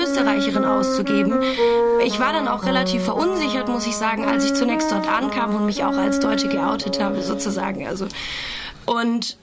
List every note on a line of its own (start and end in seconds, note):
0.00 0.51 C#4
0.51 1.02 C4
1.02 1.28 C#4
1.28 1.54 C4
1.56 2.07 A#3
2.07 2.59 G#3
2.61 3.13 F#3
3.14 4.16 G#3
4.16 4.68 C#4
4.68 5.20 D#4
5.20 5.72 G#3
5.74 6.78 C#4
6.78 7.83 C#3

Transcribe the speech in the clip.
Österreicherin auszugeben. Ich war dann auch relativ verunsichert, muss ich sagen, als ich zunächst dort ankam und mich auch als Deutsche geoutet habe, sozusagen. Also und